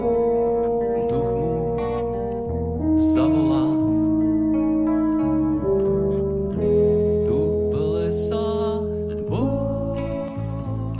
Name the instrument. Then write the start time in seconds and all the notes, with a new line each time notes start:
tuba
0.00 A#3
2.79 D#4
5.61 G3
6.56 G#3
9.39 C#4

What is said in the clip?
duch mu zavolá. Tu plesá Bože,